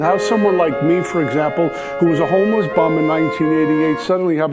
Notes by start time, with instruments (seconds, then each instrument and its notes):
0.01 tuba G#3, trombone G#4, horn C5, trumpet D#5
0.67 tuba C#4, horn C#5, trumpet F5
1.36 horn D#5
1.72 horn C#5
2.04 tuba G#3, horn C5, trumpet D#5
2.69 tuba A3, trombone F4, trumpet F5
3.40 tuba A#3, horn A#4, trumpet C#5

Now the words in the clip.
How's someone like me, for example, who was a homeless bum in 1988, suddenly have